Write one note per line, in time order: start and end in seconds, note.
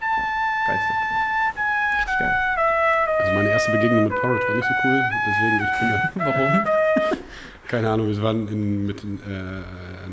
0.00 1.54 A5
1.55 2.06 G#5
2.07 2.57 F#5
2.57 3.06 E5
3.06 4.09 D#5
4.10 4.61 B4
4.61 5.10 F#5
5.10 5.59 G#5
5.59 6.11 F#5
6.18 6.65 E5
6.65 7.16 D#5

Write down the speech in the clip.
Boah, geilste. Richtig geil. Also meine erste Begegnung mit Porridge war nicht so cool, deswegen ich bin, da- Warum? keine Ahnung, wir waren in, mit, in, äh,